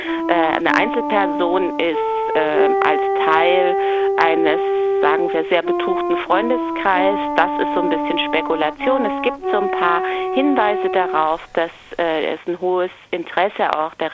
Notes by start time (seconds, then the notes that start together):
0.00 E4
0.62 D4
1.89 A4
2.49 G4
5.59 F4
6.23 E4
6.89 D4
8.74 C#4
9.38 F#4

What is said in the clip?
äh, eine Einzelperson ist äh, als Teil eines sagen wir, sehr betuchten Freundeskreis. Das ist so ein bisschen Spekulation. Es gibt so ein paar Hinweise darauf, dass äh, es ein hohes Interesse auch der